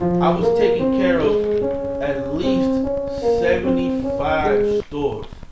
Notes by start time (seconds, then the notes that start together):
0.00 F3
0.41 A#3
0.78 C4
1.22 G#3
1.60 C#4
2.43 C4
2.83 C#4
3.22 A#3
3.64 C4
4.02 C#4
4.43 G#3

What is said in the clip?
I was taking care of at least 75 stores